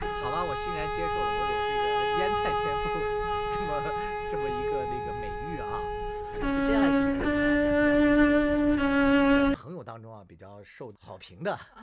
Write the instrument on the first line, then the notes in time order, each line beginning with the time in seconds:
cello
0.01 G#4
6.41 C#4
7.24 D4
8.78 C#4